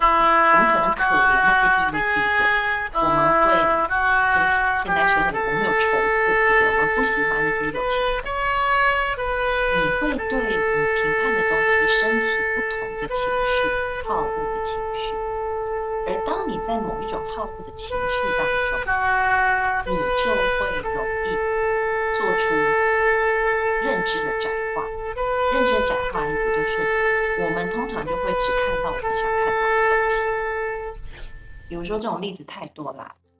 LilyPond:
\new Staff \with { instrumentName = "oboe" } { \time 4/4 \tempo 4 = 62 e'4 fis'4 gis'4 e'4 | fis'4 g'8 a'2~ a'8 | b'8 cis''4 b'4 a'4.~ | a'4. b'4 a'4.~ |
a'2~ a'8 b'4 fis'8~ | fis'8 b'4 a'2~ a'8~ | a'2 b'4 a'4~ | a'4 b'4 a'2 | }